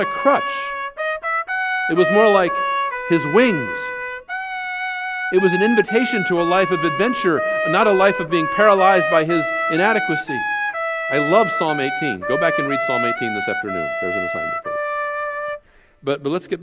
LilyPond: \new Staff \with { instrumentName = "trumpet" } { \time 4/4 \tempo 4 = 123 cis''2 dis''8 e''8 fis''4 | dis''4 cis''4 b'2~ | b'8. fis''2~ fis''16 gis''4 | fis''4 cis''2 dis''4 |
b'4 cis''4 dis''4 e''4 | fis''4 gis''4 e''2 | fis''4 d''4 e''4 fis''4 | e''2 d''2 | }